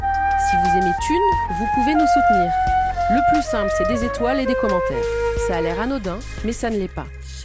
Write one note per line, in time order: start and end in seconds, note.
0.00 0.97 G5
0.97 1.46 A#5
1.47 1.94 G#5
1.94 2.43 F5
2.43 2.92 F#5
2.95 3.44 F5
3.44 3.93 D#5
3.93 4.17 C#5
4.17 4.41 D#5
4.44 4.92 C5
4.92 5.90 A#4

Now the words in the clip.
Si vous aimez Thune, vous pouvez nous soutenir. Le plus simple, c'est des étoiles et des commentaires. Ça a l'air anodin, mais ça ne l'est pas.